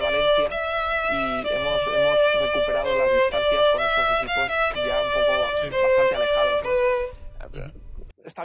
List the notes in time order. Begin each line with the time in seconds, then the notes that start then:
0.00 D5
0.50 E5
1.44 D5
2.83 C5
3.31 D5
3.78 E5
4.27 F5
4.49 E5
4.74 D5
5.71 C5
6.14 D5
6.63 B4